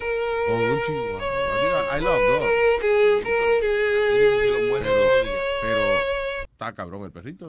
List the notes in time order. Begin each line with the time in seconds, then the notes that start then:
0.00 A#4
1.19 C#5
2.00 B4
2.39 A#4
2.81 G#4
3.24 A#4
3.61 G#4
4.84 C5
5.24 C#5